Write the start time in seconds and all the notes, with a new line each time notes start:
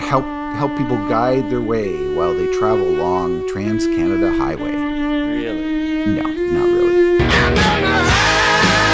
0.00 D4
1.81 F#4
3.64 E4
4.58 D4
5.45 D#4
6.36 F4